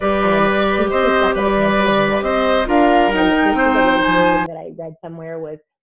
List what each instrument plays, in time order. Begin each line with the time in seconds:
0.00 bassoon G3, clarinet G4, oboe B4, flute D5
0.89 bassoon C4, oboe C5, flute D#5
1.34 bassoon G3, oboe B4, flute D5
2.21 bassoon C4, oboe C5, flute D#5
2.65 bassoon D4, clarinet F4, oboe A#4, flute F5
3.12 bassoon D#4, clarinet D#4, flute G5
3.54 bassoon C4, oboe C5
4.02 bassoon F3, flute G#5